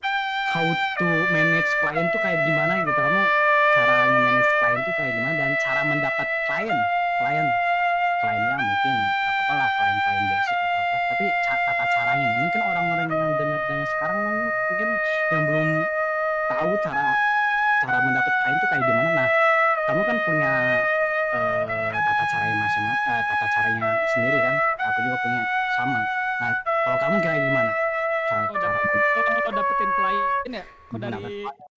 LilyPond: \new Staff \with { instrumentName = "trumpet" } { \time 4/4 \tempo 4 = 63 g''4 d''4 e''4 d''4~ | d''4 e''2 f''4~ | f''4 g''2 f''4~ | f''4.~ f''16 dis''2~ dis''16~ |
dis''4.~ dis''16 gis''4 fis''4 e''16~ | e''8. dis''2 e''16 gis''4~ | gis''4 e''4 fis''2 | e''2 d''4 cis''4 | }